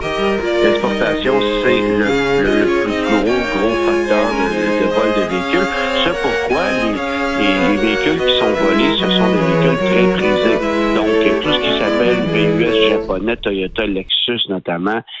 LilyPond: <<
  \new Staff \with { instrumentName = "violin" } { \time 4/4 \tempo 4 = 147 dis''4 d''4 dis''4 c''4~ | c''4 f''4 dis''8 cis''8 dis''8 f''8 | g''4 gis''2. | dis''4 f''2 fis''4 |
gis''4 f''2 fis''4 | dis''4 e''4 dis''4 cis''4~ | cis''4 d''4 e''4 cis''4 | d''2. cis''4 | }
  \new Staff \with { instrumentName = "violin" } { \time 4/4 ais'2. gis'4~ | gis'1 | cis''2 c''8 ais'8 c''4~ | c''4 cis''2. |
dis''4 cis''2. | b'4. ais'8 b'2 | ais'4 b'2 a'8 gis'16 g'16 | fis'4 e'8 fis'8 gis'4 a'4 | }
  \new Staff \with { instrumentName = "viola" } { \time 4/4 g'4 f'4 dis'2~ | dis'4 cis'4 f'4 dis'4 | cis'8 dis'8 f'4 dis'8 cis'8 dis'4 | gis'2. ais'4 |
gis'2. fis'4~ | fis'4 e'4 fis'4 gis'4 | fis'2 e'2 | d'8 cis'8 b4 e'2 | }
  \new Staff \with { instrumentName = "cello" } { \time 4/4 dis8 g8 ais8 gis8 g8 dis8 gis4 | gis,4 cis4 cis'4 c'4 | ais4 gis2.~ | gis4 cis'4 c'4 ais4 |
c'4 cis'4. b8 ais4 | b8 ais8 gis4 fis4 e4 | fis4 b8 a8 gis4 a4 | b8 a8 gis8 fis8 e4 a4 | }
>>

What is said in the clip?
Là. L'exportation, c'est le, le, plus gros, gros facteur de, vol de véhicules. C'est pourquoi les, les, les véhicules qui sont volés, ce sont des véhicules très prisés. Donc, euh, tout ce qui s'appelle VUS japonais, Toyota, Lexus notamment,